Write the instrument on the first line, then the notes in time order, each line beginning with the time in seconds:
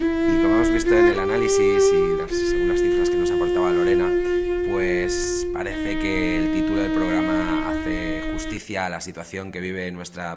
viola
0.00 E4
0.85 F4
1.14 G4
2.29 F4
5.69 D#4